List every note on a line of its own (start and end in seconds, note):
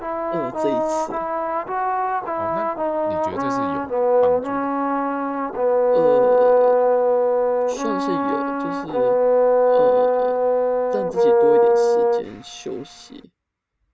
0.00 0.53 E4
0.53 1.09 D#4
1.11 1.66 E4
1.66 2.22 F#4
2.26 2.76 E4
2.76 3.32 D#4
3.34 3.88 C#4
3.88 4.42 B3
4.42 5.53 C#4
5.56 7.76 B3
7.76 8.87 C#4
8.92 11.12 B3
11.12 12.23 A#3